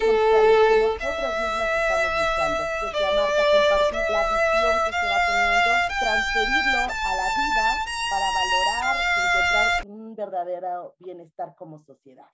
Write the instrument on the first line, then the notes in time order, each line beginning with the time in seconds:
violin
0.00 A4
1.00 E5
2.93 D5
3.93 E5
4.91 F5
5.89 G5
6.89 A5
7.86 A#5
8.82 F5